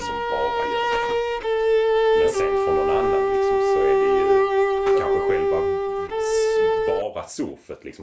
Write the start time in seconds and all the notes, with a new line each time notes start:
0.00 A#4
1.42 A4
2.34 G4
6.09 A4